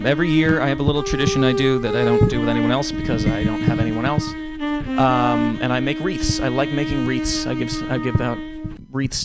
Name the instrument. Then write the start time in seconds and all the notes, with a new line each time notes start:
viola
0.00 D#4
0.95 G4
1.84 G#4
2.32 D4
2.76 D#4
4.59 D4
4.85 C4
5.07 D4
5.53 D#4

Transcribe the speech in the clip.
every year, I have a little tradition I do that I don't do with anyone else because I don't have anyone else. Um, and I make wreaths. I like making wreaths. I give I give out wreaths